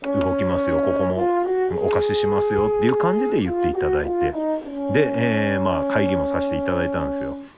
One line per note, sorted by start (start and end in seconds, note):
0.02 1.16 C#4
1.16 1.45 F4
1.45 1.70 F#4
1.70 3.43 G#4
3.45 3.73 F4
3.74 4.02 F#4
4.04 4.32 F4
4.32 4.61 D#4
4.64 7.52 C#4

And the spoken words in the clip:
動きますよ。ここもお貸ししますよっていう感じで言っていただいて、で、えー、まあ会議もさせていただいたんですよ。